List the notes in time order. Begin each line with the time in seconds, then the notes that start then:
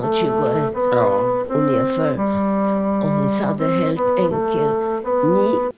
0.00 A3
0.73 B3
1.48 C4
2.16 G3
3.57 C4
3.95 B3
4.30 A3
5.03 B3